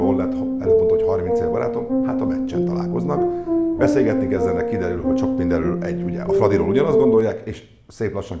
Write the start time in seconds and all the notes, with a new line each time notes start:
0.00 C4
0.64 A3
1.26 A#3
1.88 C4
2.53 F3
3.15 F4
3.45 E4
3.78 D4
4.09 C4
4.37 A#3
5.03 C4
5.62 F3
6.26 G3
6.89 A3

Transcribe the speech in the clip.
hol lett, előbb mondta, hogy 30 év barátom, hát a meccsen találkoznak. Beszélgetni kezdenek, kiderül, hogy sok mindenről egy, ugye a Fradiról ugyanazt gondolják, és szép lassan